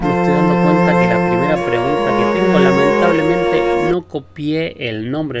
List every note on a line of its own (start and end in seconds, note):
0.00 1.58 F3
0.00 2.34 F4
0.00 1.59 A4
0.00 1.55 C5
1.55 1.97 A#3
1.55 3.94 A#4
1.55 3.92 C#5
1.97 2.36 G#3
2.34 2.75 F#3
2.34 3.13 F#4
2.75 3.14 G#3
3.16 3.94 A#3
3.16 3.94 F4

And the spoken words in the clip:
Me estoy dando cuenta que la primera pregunta que tengo, lamentablemente no copié el nombre